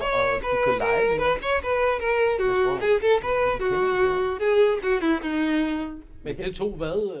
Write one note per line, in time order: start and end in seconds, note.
0.00 0.40 C#5
0.42 0.79 B4
0.79 1.18 A#4
1.18 1.38 B4
1.42 1.62 C#5
1.63 1.99 B4
1.99 2.39 A#4
2.39 2.79 F#4
2.80 3.00 G#4
3.01 3.21 A4
3.22 3.59 B4
3.59 4.39 F#4
4.39 4.79 G#4
4.83 5.01 F#4
5.01 5.21 E4
5.21 6.01 D#4